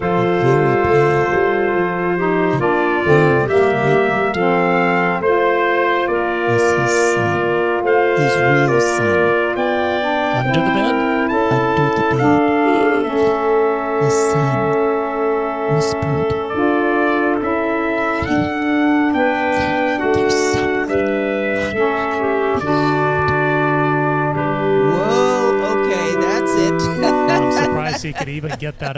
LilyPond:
<<
  \new Staff \with { instrumentName = "trumpet" } { \time 4/4 \tempo 4 = 69 c''2. d''4 | e''4 f''4 c''4 d''4~ | d''4 f''4 d''4 g''4~ | g''4 a''4 f''4 e''4~ |
e''2. d''4 | e''4 fis''4 g''4 fis''4 | e''2 d''2 | b'1 | }
  \new Staff \with { instrumentName = "clarinet" } { \time 4/4 a'2~ a'8 g'8 f'4 | g'4 a'4 c''4 ais'4~ | ais'4 c''4 ais'4 d''4 | c''8 ais'8 a'2.~ |
a'1~ | a'2 b'4 fis'4 | b'4 a'8 g'8 fis'2 | g'2. fis'4 | }
  \new Staff \with { instrumentName = "saxophone" } { \time 4/4 f'2~ f'8 dis'8 d'8 c'8 | ais4 c'4 f'2~ | f'2.~ f'8 d'8 | e'2 d'4 cis'4~ |
cis'2. f'4 | e'4 d'2.~ | d'4 cis'4 d'2~ | d'2 e'4 d'4 | }
  \new Staff \with { instrumentName = "tuba" } { \time 4/4 f8 g8 a8 g8 f4 ais8 a8 | g4 f4 a4 ais4~ | ais4 a4 ais4 b4 | c'4 cis'4 d'4 a4~ |
a2. d'4 | cis'4 d'4 b4 a4 | g4 a4 d2 | g2 fis8 e8 b4 | }
>>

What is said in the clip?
a very pale and very frightened was his son, his real son, Under the bed? under the bed. His son whispered, Daddy, there, there's someone on my bed. Whoa, okay, that's it. Well, I'm surprised he could even get that